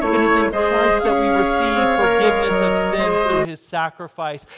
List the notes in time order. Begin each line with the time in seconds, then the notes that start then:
0.00 A3 E4 C#5
0.52 G#3 G#4 C5 D#5
0.99 C#4 C#5 F5
1.74 C4
1.97 A#3 A#4
2.20 G#3
2.48 F#3 D#5
2.96 G#3 G#4 C5
3.25 F#4